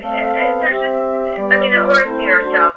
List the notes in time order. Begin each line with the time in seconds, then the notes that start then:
0.00 A3 C4 A4 F5
0.36 B3
0.66 G4 E5
0.72 C4
1.36 G3 B3 D5
1.69 F4
2.02 A3 C4 E4 C5
2.39 D4 F#4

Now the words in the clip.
uh, there's just, I mean, Oracene herself